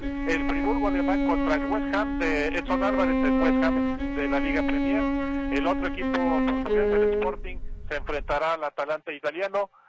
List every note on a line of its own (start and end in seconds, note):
0.00 2.66 C#4
2.66 3.98 C4
3.98 5.98 C#4
5.99 6.65 C4
6.65 7.32 G#3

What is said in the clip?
el Friburgo alemán contra el West Ham de Edson Álvarez, el West Ham de la Liga Premier, el otro equipo portugués, el Sporting, se enfrentará al Atalanta italiano,